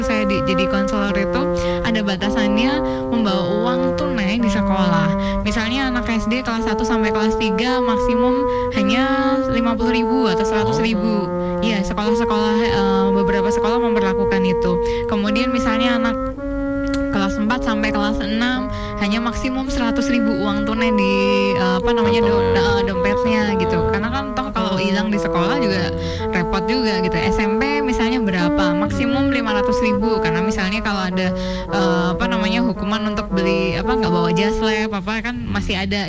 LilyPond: \new Staff \with { instrumentName = "bassoon" } { \time 4/4 \tempo 4 = 55 c'4 f4 c4 f4 | g4 gis4 a4 b4 | c'4 a4 f4 ais4~ | ais2 c'4 cis'4 |
cis4 gis4 cis'4 b4 | ais4 b8 a8 gis8 fis8 e4 | a2 d'8 cis'8 b8 a8 | gis8 fis8 e8 fis8 gis8 e8 a4 | }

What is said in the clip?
saya di- jadi konselor itu ada batasannya membawa uang tunai di sekolah. Misalnya anak SD kelas 1 sampai kelas 3 maksimum hanya 50 ribu atau 100 ribu. Iya sekolah-sekolah eh, beberapa sekolah memperlakukan itu. Kemudian misalnya anak kelas 4 sampai kelas 6 hanya maksimum 100 ribu uang tunai di eh, apa namanya do- di dompetnya gitu. karena kan toh kalau hilang di sekolah juga Hmm. repot juga gitu. SMP misalnya berapa? Maksimum 500 ribu. Karena misalnya kalau ada eh, apa namanya hukuman untuk beli apa nggak bawa jas lab apa kan Hmm. masih ada